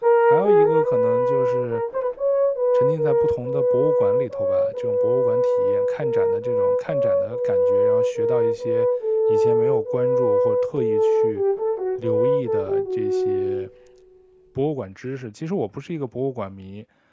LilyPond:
\new Staff \with { instrumentName = "horn" } { \time 4/4 \tempo 4 = 140 ais'4 gis'8 ais'8 b'2 | ais'8 c''16 b'16 cis''4 b'4 ais'4 | b'2 cis''4 b'4~ | b'2 ais'4 b'4 |
cis''4 b'2 ais'4 | b'4 a'2 b'4~ | b'4 a'4. g'8 a'8 fis'8 | b'4 a'8 g'8 fis'2 | }